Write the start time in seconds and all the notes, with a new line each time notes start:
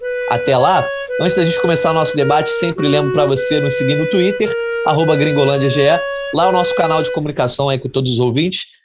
0.00 B4
0.55 C#5
1.08 B4
2.18 A#4
2.75 F#4
3.33 B4
4.42 A#4
4.97 B4
5.53 C#5
6.38 B4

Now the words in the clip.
até lá. Antes da gente começar nosso debate, sempre lembro para você nos seguir no Twitter, arroba gringolândiage, lá é o nosso canal de comunicação aí com todos os ouvintes.